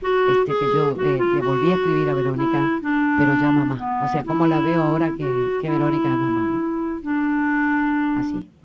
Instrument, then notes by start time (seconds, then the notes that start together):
clarinet
0.02 F#4
0.46 G#4
0.95 F#4
1.17 F4
1.40 F#4
2.34 E4
2.81 D4
3.76 B3
4.24 E4
5.18 F#4
5.64 E4
7.02 D4